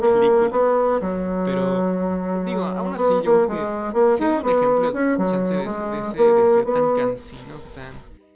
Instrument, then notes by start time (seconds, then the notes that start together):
bassoon
0.00 A#3
0.51 B3
1.00 F#3
2.96 B3
3.25 A#3
3.47 G#3
3.93 A#3
4.18 D#4
4.42 B3
4.93 C#4
5.18 F#3
5.64 G#3
6.16 A#3
6.64 B3